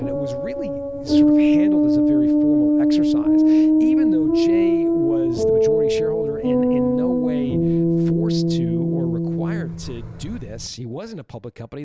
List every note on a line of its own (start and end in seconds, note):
0.00 1.07 C#4
1.08 3.20 D4
3.20 4.27 D#4
4.27 5.34 E4
5.36 6.42 A3
6.42 7.49 B3
7.50 9.64 E3